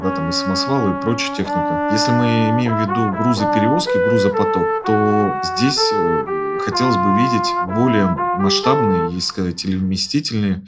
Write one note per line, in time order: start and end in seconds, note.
0.00 1.44 C#4
1.45 2.65 D4
2.67 2.88 E4
2.88 3.12 F#4
3.12 3.36 E4
3.38 3.85 D4
3.85 4.33 B4
4.33 4.81 A4
4.83 5.76 F#4
5.76 6.24 A4
6.26 6.72 G4
6.72 7.68 F4
7.69 8.16 E4
8.16 8.39 F4
8.39 8.63 G4
8.63 9.11 A4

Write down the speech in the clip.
да, там и самосвалы, и прочая техника. Если мы имеем в виду грузоперевозки, грузопоток, то здесь э, хотелось бы видеть более масштабные, если сказать, или вместительные